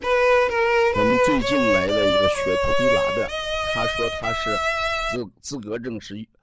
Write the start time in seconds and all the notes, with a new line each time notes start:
0.02 B4
0.49 A#4
0.92 B4
1.41 C#5
1.88 D5
2.35 C#5
3.28 D#5
4.23 E5